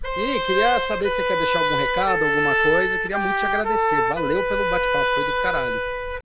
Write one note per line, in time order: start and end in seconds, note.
0.03 1.03 C5
1.03 2.06 B4
2.06 3.09 A4
3.12 3.63 G4
3.63 4.15 A4
4.15 6.21 B4